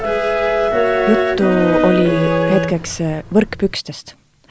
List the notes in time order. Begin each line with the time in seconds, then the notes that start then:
0.00 G#3 G#4 B4 E5
0.71 A#3 F#4 C#5
1.37 B3 D#4 B4 D#5
2.04 E3 G#4 C#5